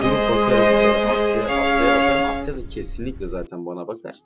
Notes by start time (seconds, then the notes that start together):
0.00 G#3 G#4 C5 D#5
1.47 C#4 C#5 F5